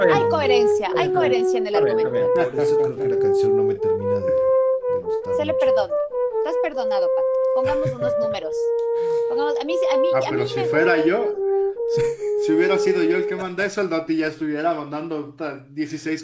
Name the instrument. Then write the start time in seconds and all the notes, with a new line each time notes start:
horn
0.00 A#4
0.42 G#4
0.86 F#4
1.69 G#4
1.89 A4
2.10 B4
2.53 A4
2.95 G4
3.78 A4
3.99 B4
4.19 C5
4.81 B4
5.04 A4
5.22 B4
5.46 C5
5.88 D5
6.10 B4
6.31 A4
6.47 B4
6.72 C5
7.98 D5
8.40 A#4
9.66 C5
10.27 G#4
10.50 A#4
11.14 G#4
11.33 G4
11.76 A#4
12.17 G#4